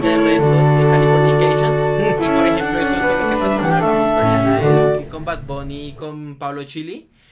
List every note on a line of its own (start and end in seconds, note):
0.00 0.38 A3
0.00 0.41 E4
0.00 3.01 A4
0.00 0.41 C#5
0.38 2.18 D3
0.38 2.20 F#4
0.38 2.19 D5
2.19 2.62 C#4
2.19 2.60 E4
2.19 2.58 E5
2.58 4.21 D4
2.58 2.78 D4
2.58 3.38 F#5
2.78 2.98 C#4
3.01 3.21 B3
3.01 3.61 B4
3.21 3.38 A3
3.38 3.58 G3
3.38 3.59 E5
3.61 3.80 E3
3.61 3.79 G4
3.61 3.71 F#5
3.71 3.81 G5
3.79 4.20 A3
3.79 4.39 A4
3.79 4.61 E5
4.20 4.59 A2
4.20 4.58 C#4
4.43 4.60 G4
4.58 4.99 D3
4.58 4.98 A3
4.58 5.00 F#4
4.58 5.01 D5